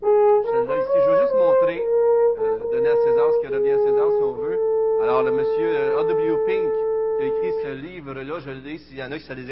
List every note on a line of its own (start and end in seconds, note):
0.02 0.44 G#4
0.44 0.66 A#4
0.67 0.87 C5
0.87 1.29 C#5
1.29 1.73 C5
1.75 2.37 A#4
2.37 2.59 A4
2.60 3.46 A#4
3.46 4.33 G#4
4.34 7.80 A4